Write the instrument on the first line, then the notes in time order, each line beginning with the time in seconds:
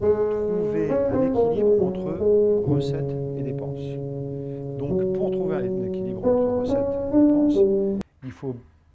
tuba
0.00 G#3
0.89 C#4
1.12 C4
1.35 A#3
1.56 G#3
1.78 F#3
2.18 G#3
2.66 C#3
4.88 F#3
6.23 B3
6.68 C#4
7.11 D4
7.54 G3